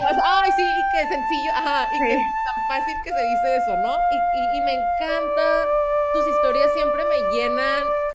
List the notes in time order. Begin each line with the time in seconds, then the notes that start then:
0.00 G5
1.00 A5
3.08 F5
5.07 D5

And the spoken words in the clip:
pues, ay, sí, y qué sencillo, ajá, y Sí. qué tan fácil que se dice eso, ¿no? Y, y, y me encanta, tus historias siempre me llenan